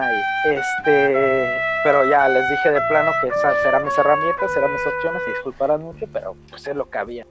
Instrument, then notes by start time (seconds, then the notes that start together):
trumpet
0.00 G5
0.55 F#5
0.83 G5
1.13 E5
2.18 F#5
2.73 E5
3.30 D5
3.85 C#5
4.38 B4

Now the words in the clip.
ahí. Este, pero ya les dije de plano que esas serán mis herramientas, serán mis opciones, disculparán mucho, pero pues es lo que había.